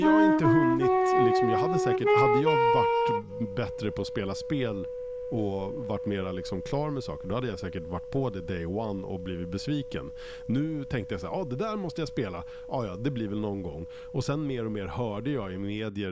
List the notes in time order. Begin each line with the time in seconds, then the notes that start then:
0.00 D#4
0.40 E4
0.79 F#4
2.02 G#4
2.42 A#4
3.22 B4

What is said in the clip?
jag har inte hunnit, liksom, jag hade säkert, hade jag varit bättre på att spela spel och varit mera liksom klar med saker, då hade jag säkert varit på det day one och blivit besviken. Nu tänkte jag så här, ah, det där måste jag spela, ah, ja det blir väl någon gång. Och sen mer och mer hörde jag i medier